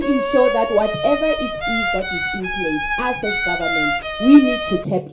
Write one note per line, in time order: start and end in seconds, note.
0.01 0.81 C#5
0.81 1.60 D#5
1.60 2.00 F5
2.01 2.41 F#5
2.43 3.22 G#5
3.22 3.60 F#5
3.60 4.01 F5
4.02 4.82 D#5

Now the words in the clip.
ensure that whatever it is that is in place, us as government, we need to tap